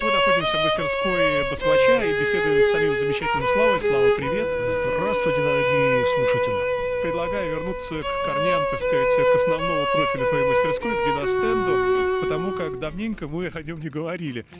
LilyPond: \new Staff \with { instrumentName = "violin" } { \time 4/4 \tempo 4 = 150 cis''4 dis''4 cis''2 | c''4 gis'2. | ais'8 b'4 gis'4 b'4.~ | b'1~ |
b'1 | cis''2 b'2 | cis''4. b'4. ais'4 | fis'1 | }